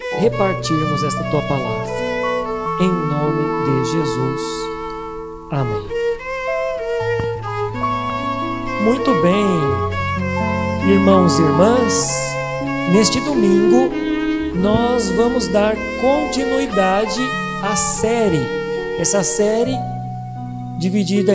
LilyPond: \new Staff \with { instrumentName = "viola" } { \time 4/4 \tempo 4 = 97 b'8 cis''8 d''4 cis''4 b'4 | a'1~ | a'4 gis'8 ais'8 c''4 ais'4 | gis'8 cis''4. c''8 ais'8 gis'4 |
cis''8 c''4 cis''8 gis'4 ais'8 c''8~ | c''8 cis''4 f'4 dis'4 ais'8~ | ais'4. c''4 ais'8 dis''8 c''16 dis''16~ | dis''8 d''8 ais'2. | }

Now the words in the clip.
repartirmos esta Tua palavra. Em nome de Jesus. Amém. Muito bem, irmãos e irmãs, neste domingo nós vamos dar continuidade à série. Essa série dividida